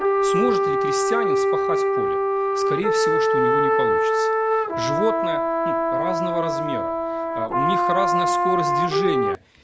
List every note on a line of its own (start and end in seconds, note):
0.00 2.81 G4
2.83 4.69 A4
4.69 7.50 E4
7.51 8.91 F4
8.91 9.35 G4